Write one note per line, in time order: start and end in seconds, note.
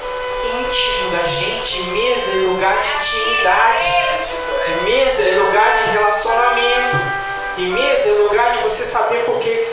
0.00 1.70 B4
1.70 2.84 C5
2.85 3.69 D5
3.69 4.26 C5
4.28 5.14 B4
5.15 6.26 A4
6.26 7.69 G4
7.69 7.98 F4